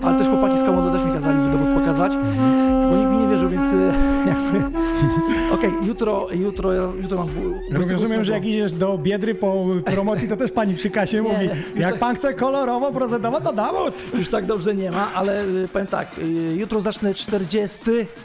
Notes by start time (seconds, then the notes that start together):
0.00 C4
1.19 C#4
2.34 C4
3.51 C#4
4.70 E4
5.86 F#4